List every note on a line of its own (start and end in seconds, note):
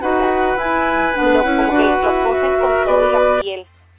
0.00 0.56 D#4
0.00 0.57 F#4
0.00 2.58 B4
0.00 0.57 F#5
0.56 1.13 E4
0.56 1.14 E4
0.56 1.15 G#5
1.14 1.43 B3
1.14 1.42 D4
1.14 2.29 F#5
1.42 1.68 C#4
1.42 1.71 E4
1.68 1.97 D4
1.68 3.41 F#4
2.01 2.28 E4
2.28 2.85 F#4
2.28 2.86 E5
2.59 2.85 A#4
2.85 3.41 B3
2.85 3.41 B4
2.85 3.41 D5